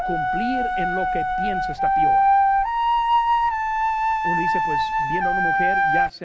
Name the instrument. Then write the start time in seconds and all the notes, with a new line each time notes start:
flute
0.00 F#5
1.77 G5
2.64 A#5
3.50 A5
5.21 G5